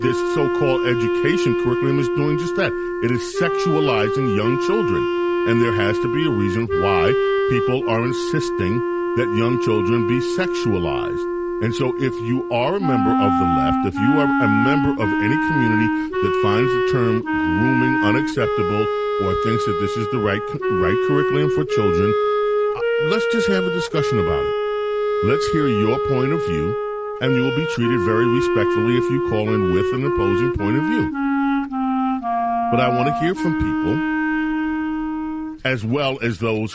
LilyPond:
\new Staff \with { instrumentName = "clarinet" } { \time 4/4 \tempo 4 = 54 f'2. g'4 | f'2 g'4 f'4~ | f'2.~ f'8 c'8~ | c'8 cis'4 dis'4 fis'4 dis'8~ |
dis'8 gis'2 fis'4 gis'8~ | gis'8 ais'4 gis'2~ gis'8~ | gis'8 ais'8 f'4. fis'8 f'8 dis'8 | cis'8 c'8 ais4 dis'2 | }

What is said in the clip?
this so called education curriculum is doing just that. It is sexualizing young children. And there has to be a reason why people are insisting that young children be sexualized. And so if you are a member of the left, if you are a member of any community that finds the term grooming unacceptable or thinks that this is the right, right curriculum for children, uh, let's just have a discussion about it. Let's hear your point of view and you will be treated very respectfully if you call in with an opposing point of view. But I want to hear from people, as well as those